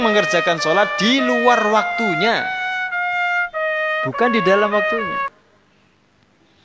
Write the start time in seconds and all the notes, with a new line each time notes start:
0.00 D#5
0.57 D5
1.18 D#5
1.75 F5
2.34 F#5
2.91 F5
3.53 D#5
4.12 C#5
4.71 D#5
4.98 C#5